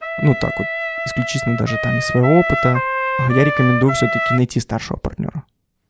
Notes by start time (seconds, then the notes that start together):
0.01 E5
1.66 D#5
2.22 E5
2.74 C5
3.29 D5
3.87 E5